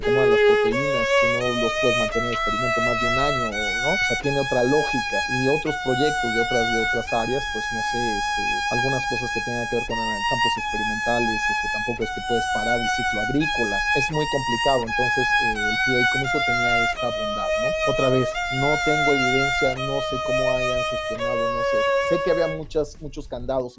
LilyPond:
\new Staff \with { instrumentName = "violin" } { \time 4/4 \tempo 4 = 85 gis'4 cis''4 dis''4 e''4~ | e''4 fis''4 gis''2 | fis''2 gis''2~ | gis''2 ais''4 gis''4~ |
gis''4 fis''2 gis''4 | ais''4 gis''4 fis''4 f''4 | dis''2 f''2 | dis''2 cis''2 | }